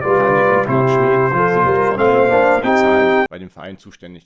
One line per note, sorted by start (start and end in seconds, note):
0.00 0.67 G3
0.00 0.65 F4
0.00 0.66 B4
0.00 0.65 D5
0.65 1.31 C3
0.65 1.30 E4
0.65 1.32 G4
0.65 1.97 C5
1.31 1.64 F3
1.31 1.95 F4
1.31 1.65 A4
1.64 1.97 G3
1.64 1.98 A#4
1.95 2.30 A3
1.95 2.28 C4
1.95 2.62 C5
1.95 2.63 F5
2.28 2.62 A#3
2.28 2.61 D4
2.62 3.26 C4
2.62 3.26 D#4
2.62 3.26 G4
2.62 3.26 G5